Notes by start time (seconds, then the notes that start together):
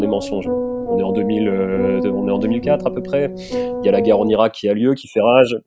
0.00 C#4
0.44 B3
0.85 A#3
1.75 B3
2.63 F#3
3.50 B3
3.91 A#3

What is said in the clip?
des mensonges. On est en 2000, euh, on est en 2004 à peu près. Il y a la guerre en Irak qui a lieu, qui fait rage.